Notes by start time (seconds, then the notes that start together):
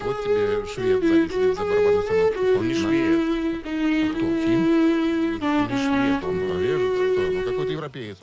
0.00 G#4
0.77 F#4
1.01 E4
1.30 F#4
1.56 G#4
2.07 A4
2.34 F#4
2.59 E4
3.65 D#4
4.13 E4
5.41 D4
5.69 C#4
6.21 F#4